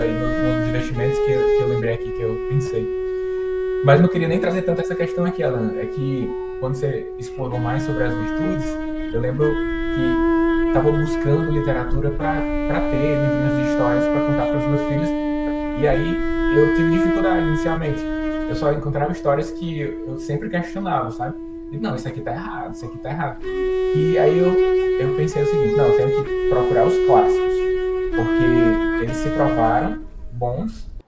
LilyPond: \new Staff \with { instrumentName = "viola" } { \time 4/4 \tempo 4 = 64 dis'4 gis'4 fis'2~ | fis'1 | dis'2 e'2~ | e'4 d'2.~ |
d'4 e'2 dis'4 | e'1~ | e'4 fis'2 gis'4 | fis'2 e'4 dis'4 | }